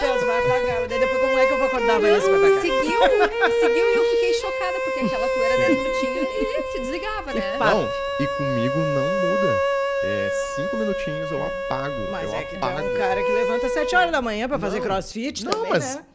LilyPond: \new Staff \with { instrumentName = "violin" } { \time 4/4 \tempo 4 = 136 b'2 c''2 | ais'8 gis'8 g'4 c''8 ais'8 gis'8 ais'8~ | ais'2 c''2~ | c''1~ |
c''8 cis''2.~ cis''8~ | cis''1~ | cis''1~ | cis''4 b'2. | }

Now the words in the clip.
de peso, vai apagar. Daí depois como é que eu vou acordar, Vanessa, vai Não, apagar? seguiu, seguiu e eu fiquei chocada, porque aquela tua era 10 minutinhos e se desligava, né? pá. Não, e comigo não muda. É cinco minutinhos eu apago. Mas eu é que apago. é um cara que levanta às 7 horas da manhã pra fazer Não. crossfit Não, também, mas né?